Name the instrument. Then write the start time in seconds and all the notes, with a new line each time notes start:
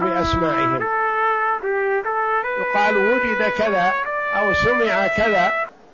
trumpet
0.00 E4
0.79 A4
1.63 G4
2.05 A4
2.43 B4
3.64 C#5
4.05 D5
4.85 E5